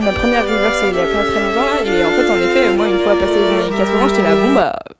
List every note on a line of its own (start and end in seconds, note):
0.00 0.94 B3
0.00 1.85 G4
0.00 0.93 D5
0.00 0.46 G5
0.46 0.92 F5
0.93 1.86 C#4
0.93 2.77 A4
0.93 1.84 E5
1.84 2.32 D4
1.84 3.69 F4
1.84 2.76 F5
2.32 2.76 C4
2.76 3.22 A#3
2.76 4.61 A#4
2.76 3.70 D5
3.23 3.66 A3
3.66 4.58 G3
3.66 4.61 G4
3.66 4.62 E5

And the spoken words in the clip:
ma première reverse euh, il y a pas très longtemps là, et en fait, en effet, moi une fois passé les années 80, j'étais là, bon bah,